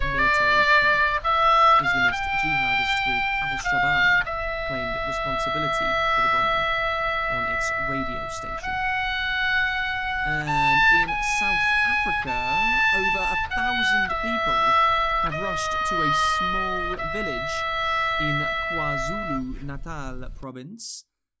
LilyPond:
\new Staff \with { instrumentName = "oboe" } { \time 4/4 \tempo 4 = 99 d''2 e''4 f''8 g''8~ | g''2 f''4 e''4~ | e''1~ | e''2~ e''16 fis''4.~ fis''16~ |
fis''4~ fis''16 a''4 gis''4.~ gis''16~ | gis''16 a''2 fis''4 e''8.~ | e''4~ e''16 dis''2~ dis''8. | e''1 | }